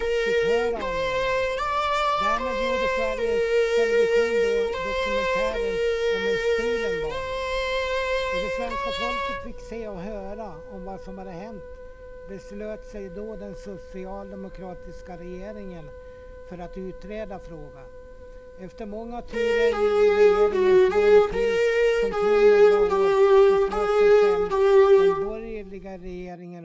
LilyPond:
\new Staff \with { instrumentName = "viola" } { \time 4/4 \tempo 4 = 76 ais'4 c''4 d''4 c''4 | ais'2 c''4 ais'4~ | ais'4 c''2 cis''4 | b'1~ |
b'1~ | b'1~ | b'8 ais'8 gis'4 fis'8 gis'8 ais'4 | gis'4 g'4 gis'4 g'4 | }